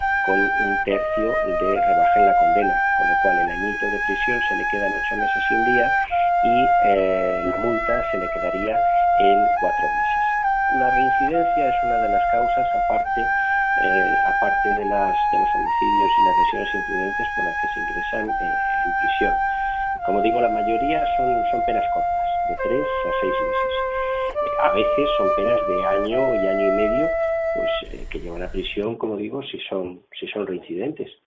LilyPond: \new Staff \with { instrumentName = "flute" } { \time 4/4 \tempo 4 = 69 g''4 dis''4 f''4 g''4 | gis''2 g''4 f''4 | e''2 f''4 gis''4 | g''4 f''2 g''4~ |
g''4 gis''4 ais''4 gis''4~ | gis''4 g''2 f''4~ | f''2 c''2 | d''2 e''2 | }